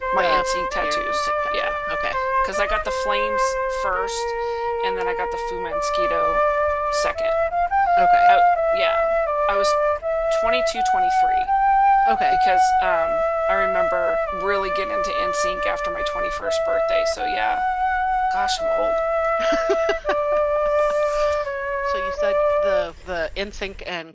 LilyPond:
\new Staff \with { instrumentName = "flute" } { \time 4/4 \tempo 4 = 84 c''4 d''2 c''8 d''16 dis''16 | c''4. ais'2~ ais'8 | d''2 e''8 f''16 g''16 f''4 | e''4 d''4 e''4 fis''4 |
g''4 fis''4 e''2 | d''2. e''4 | fis''2 e''2 | d''2 cis''4 d''4 | }